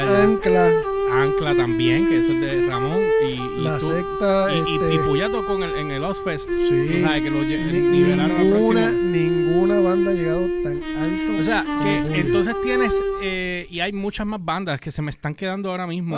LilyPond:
\new Staff \with { instrumentName = "viola" } { \time 4/4 \tempo 4 = 144 g'4 a'4 g'4. f'8 | e'2 f'8 g'8 a'4 | g'1~ | g'2.~ g'8 f'8~ |
f'8 dis'2 f'4 dis'8~ | dis'8 f'2.~ f'8~ | f'2 dis'2 | d'4 dis'8 f'8 g'2 | }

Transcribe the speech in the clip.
An- allá. Ancla, Ancla también, que eso es de Ramón. Y, y La tú- Secta, Y, y- este- y Puya tocó en el, en el Ozfest. Sí. Tú sabes que lo Ni- nivelaron ninguna, ninguna banda ha llegado tan alto. O sea, como que Puya. entonces tienes, eh, y hay muchas más bandas que se me están quedando ahora mismo.